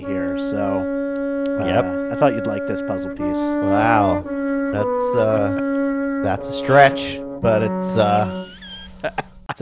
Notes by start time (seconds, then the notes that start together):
0.00 C#4
3.17 D4
4.23 C#4
4.76 B3
5.25 C#4
6.35 C#3
7.41 F#3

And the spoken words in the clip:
here. So, uh, Yep. I thought you'd like this puzzle piece. Wow, that's uh, that's a stretch, but it's uh, it's